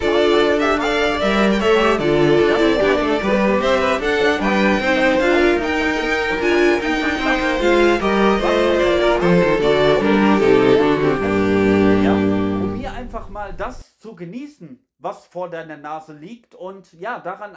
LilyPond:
<<
  \new Staff \with { instrumentName = "violin" } { \time 4/4 \tempo 4 = 150 d''4. e''8 f''4 e''8. g''16 | e''4 d''2.~ | d''4 e''4 fis''4 g''4~ | g''4 f''4 g''2 |
gis''4 g''2 f''4 | dis''2 d''4 c''4 | d''4 ais'4 a'4. g'8~ | g'1 | }
  \new Staff \with { instrumentName = "violin" } { \time 4/4 a'2 d''2 | cis''4 a'2 g'8 a'8 | b'4 c''8 b'8 a'4 b'4 | c''4. ais'2~ ais'8~ |
ais'2 c''2 | ais'4 c''4. ais'8 a'4~ | a'4. g'4. fis'4 | d'1 | }
  \new Staff \with { instrumentName = "viola" } { \time 4/4 f'4. g'8 a'4 ais'4 | a'8 g'8 f'4. e'8 d'4 | g'2 d'2 | dis'4 f'4 dis'2 |
f'4 dis'2 f'4 | g'4 f'2. | fis'4 d'4 dis'4 d'8 c'8 | ais1 | }
  \new Staff \with { instrumentName = "cello" } { \time 4/4 d'2. g4 | a4 d4 d'8 c'8 b8 a8 | g4 c'4 d'4 g4 | c'4 d'4 dis'2 |
d'4 dis'8 d'8 c'8 ais8 gis4 | g4 a4 ais4 f8 dis8 | d4 g4 c4 d4 | g,1 | }
>>